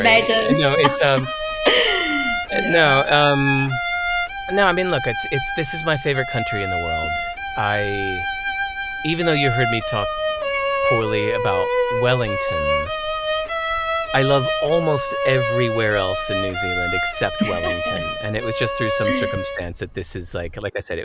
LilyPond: \new Staff \with { instrumentName = "violin" } { \time 4/4 \tempo 4 = 98 cis''2 dis''4 f''4 | g''4 gis''4 f''4 g''4~ | g''2 f''2 | g''2. f''4 |
dis''4 cis''4 b'2 | cis''4 dis''4 e''4 dis''4 | cis''2 dis''4 f''4 | dis''2 cis''2 | }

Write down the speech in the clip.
imagine. No, it's um uh, Yeah. no, um no, I mean look, it's it's this is my favorite country in the world. I even though you heard me talk poorly about Wellington, I love almost everywhere else in New Zealand except Wellington. and it was just through some circumstance that this is like like I said, it